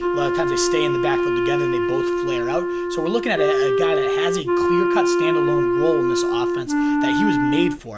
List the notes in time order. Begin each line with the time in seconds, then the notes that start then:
0.00 F4
3.33 G4
4.44 F4
6.64 D4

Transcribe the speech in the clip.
A lot of times they stay in the backfield together and they both flare out. So we're looking at a, a guy that has a clear cut standalone role in this offense that he was made for.